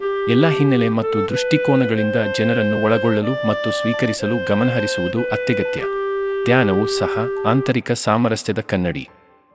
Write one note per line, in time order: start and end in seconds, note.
0.00 0.96 G4
0.99 1.29 A4
1.29 1.93 B4
1.93 3.22 C5
3.22 4.18 D5
4.19 5.15 C5
5.15 5.79 B4
5.79 7.73 G4